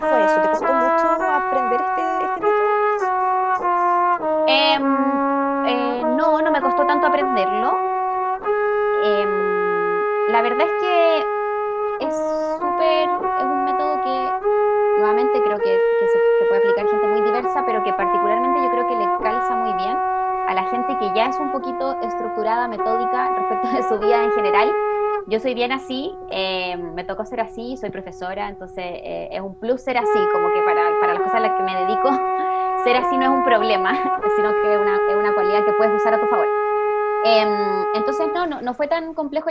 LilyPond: \new Staff \with { instrumentName = "trombone" } { \time 4/4 \tempo 4 = 50 dis'8 e'8 fis'4 gis'8 fis'8 f'8 dis'8 | cis'4 dis'8 f'8 fis'4 gis'4~ | gis'2 dis'8 f'8 fis'4 | gis'4 ais'4 gis'8 fis'8 f'4 |
fis'2 f'4 fis'4 | gis'4 fis'2.~ | fis'4 gis'4 fis'4. f'8 | fis'8 gis'2.~ gis'8 | }